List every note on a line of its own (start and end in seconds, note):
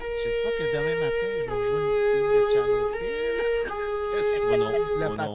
0.00 1.48 A#4
1.48 2.93 G#4
2.93 3.67 A#4
3.68 5.16 G#4